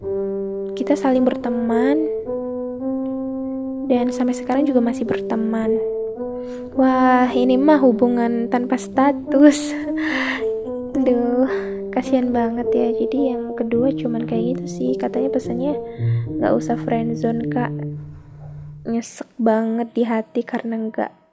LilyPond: \new Staff \with { instrumentName = "tuba" } { \time 4/4 \tempo 4 = 107 g2 c'8 b8 a4 | b4 c'2 b4 | c'4 g4 a4 b4 | c'4 g2. |
c'8 d'4 dis'8 c'8 a8 b8 c'8~ | c'8 g4 c'8 ais8 a4 ais8~ | ais8 dis4 f4 g8 a8 f8 | ais8 ais,8 dis2 d4 | }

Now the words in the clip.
Kita saling berteman. Dan sampai sekarang juga masih berteman. Wah ini mah hubungan tanpa status. Duh, kasihan banget ya. Jadi yang kedua cuman kayak gitu sih. Katanya pesannya nggak usah friendzone kak. Nyesek banget di hati karena nggak